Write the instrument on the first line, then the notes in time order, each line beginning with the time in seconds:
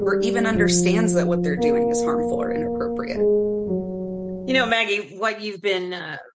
tuba
0.00 G3
0.55 F3
1.56 A#3
3.14 G#3
3.67 F#3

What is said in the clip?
or even understands that what they're doing is harmful or inappropriate. You know, Maggie, what you've been uh,